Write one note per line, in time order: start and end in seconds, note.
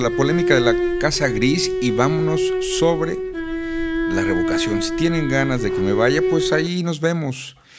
0.01 1.12 F4
1.14 3.33 F#4
3.33 5.55 E4
5.57 6.67 F#4